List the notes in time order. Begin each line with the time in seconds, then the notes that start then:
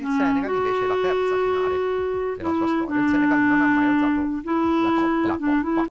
0.00 C#4
0.45 F#4
2.40 E4
2.86 D4
4.44 E4
5.39 D4
5.62 E4